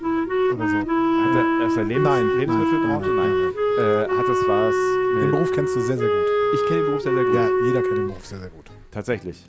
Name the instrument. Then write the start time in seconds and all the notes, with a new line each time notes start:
clarinet
0.00 E4
0.27 F#4
0.56 D#4
0.85 E4
1.90 F#4
2.44 E4
2.99 F#4
3.53 G#4
4.05 F#4
5.96 G#4
7.02 F#4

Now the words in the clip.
oder so. Hat Äh, er, ist er Lebens, nein, Lebensmittelbranche? nein, Nein. nein, Äh, hat es was mit, Den Beruf kennst du sehr, sehr gut. Ich kenne den Beruf sehr, sehr gut. Ja, jeder kennt den Beruf sehr, sehr gut. Tatsächlich.